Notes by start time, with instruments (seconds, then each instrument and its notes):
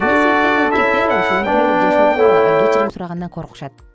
0.00 tuba D4, trombone F#4, horn A4, trumpet D5
0.71 tuba C#4, trombone E4, trumpet E5
1.09 trumpet F#5
1.43 tuba B3, trombone D4, horn D5, trumpet G5
2.15 tuba A3, trombone E4, horn C#5